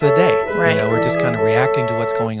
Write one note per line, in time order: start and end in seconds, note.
0.00 0.47 A3
0.00 0.47 A4
0.00 0.45 C#5
0.00 2.28 E5
0.45 0.90 G#3
0.45 0.68 B4
0.45 0.90 B4
0.69 0.92 C#5
0.90 1.36 E3
0.90 1.13 A4
0.90 1.35 D5
1.15 1.36 G#4
1.35 2.28 A3
1.35 2.28 A4
1.35 2.27 C#5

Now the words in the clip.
of the day. Right. You know, we're just kind of reacting to what's going